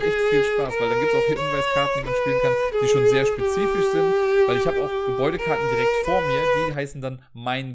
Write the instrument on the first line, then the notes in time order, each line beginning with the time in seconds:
violin
0.00 G#4
0.69 A#4
1.36 C#5
2.05 B4
2.71 G#4
3.38 G4
5.37 A#4
6.03 B4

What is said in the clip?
echt viel Spaß, weil dann gibt es auch Hinweiskarten, die man spielen kann, die schon sehr spezifisch sind, weil ich habe auch Gebäudekarten direkt vor mir, die heißen dann mein